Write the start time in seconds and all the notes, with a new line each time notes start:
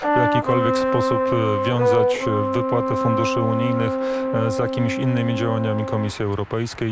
0.02 D4
0.44 C4
1.77 B3
2.17 C4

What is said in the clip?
w jakikolwiek sposób wiązać wypłatę funduszy unijnych z jakimiś innymi działaniami Komisji Europejskiej.